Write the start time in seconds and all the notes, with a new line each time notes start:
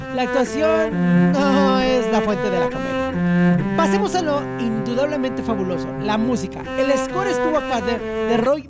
0.00 C4
0.23 B3
0.46 A3
0.91 F3
1.34 G3
1.84 A3
2.29 B3
2.71 C4
3.13 F3
3.61 G3
4.04 C3
6.65 C4
7.09 B3
7.56 C4
7.78 B3
7.98 A3